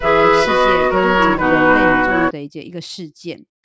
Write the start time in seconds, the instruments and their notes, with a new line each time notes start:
0.00 bassoon E3, clarinet G#4, oboe B4, flute E5
0.44 bassoon B3, clarinet F#4, flute D#5
0.90 bassoon F#3, oboe A#4, flute C#5
1.17 clarinet E4
1.37 bassoon B2, clarinet D#4, oboe F#4, flute B4
2.08 clarinet E4, flute C#5